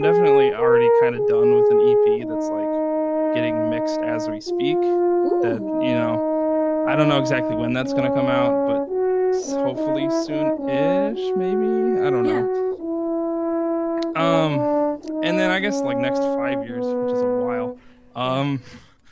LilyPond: \new Staff \with { instrumentName = "horn" } { \time 4/4 \tempo 4 = 108 gis'4 ais'4 gis'2 | dis'1 | f'2 dis'2~ | dis'2 cis'2 |
fis'4 cis'8 dis'8 e'8 dis'8 cis'4 | fis'2. e'4~ | e'4. cis'8 d'4 dis'4 | cis'2 b2 | }